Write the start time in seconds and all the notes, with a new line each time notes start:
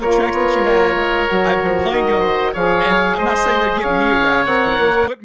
0.00 A#3 F4 A#4 C#5
0.32 B3
0.64 A#3
0.94 G#3
1.26 F#3 F#4
1.62 F3
1.90 D#3 D#5
2.19 C5
2.52 F3 G#4 C#5 F5
2.88 F#3
3.17 G#3 C5 D#5
3.80 C#4 C#5 F5
4.45 C4 A#4 F#5
4.79 A#3